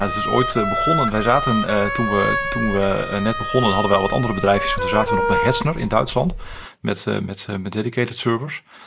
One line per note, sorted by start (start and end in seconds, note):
0.00 0.54 D#5
0.54 1.11 E5
1.13 1.67 D#5
1.67 2.80 C#5
2.80 4.50 D#5
4.52 4.78 C#5
4.78 5.06 B4
5.06 5.62 A#4